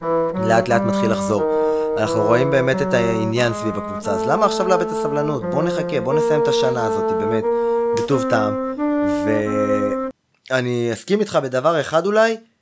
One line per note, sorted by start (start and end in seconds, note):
0.01 0.32 E3
0.32 0.66 F#3
0.68 1.35 G3
1.35 2.01 D#3
2.01 2.69 E3
2.71 3.35 F#3
3.35 4.02 G#3
4.03 5.38 A3
5.41 6.08 F3
6.08 6.75 A#3
6.75 7.41 A3
7.41 8.08 A#3
8.09 8.76 C4
8.76 9.43 D4
9.44 10.11 C4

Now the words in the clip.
לאט לאט מתחיל לחזור. אנחנו רואים באמת את העניין סביב הקבוצה, אז למה עכשיו לאבד את הסבלנות? בוא נחכה, בוא נסיים את השנה הזאת באמת בטוב טעם. ואני אסכים איתך בדבר אחד אולי,